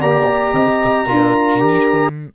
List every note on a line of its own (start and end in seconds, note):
0.00 0.53 A#3
0.00 1.07 G4
0.00 0.53 D5
0.00 2.09 A#5
0.53 1.05 C4
0.53 1.05 D#5
1.06 2.09 D4
1.06 1.59 F4
1.06 2.09 A#4
1.59 2.09 G4